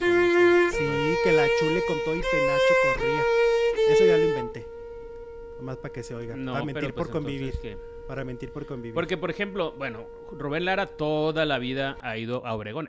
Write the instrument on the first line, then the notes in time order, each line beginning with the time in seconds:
violin
0.00 F4
0.71 A#4
2.22 C5
2.99 A#4
3.76 A4
4.51 A#4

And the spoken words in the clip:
o no sé, Sí, así. que la chule con todo y penacho corría. Eso ya lo inventé. Nomás para que se oiga. No, para mentir pero, pues, por convivir. Para mentir por convivir. Porque, por ejemplo, bueno, Rubén Lara toda la vida ha ido a Obregón.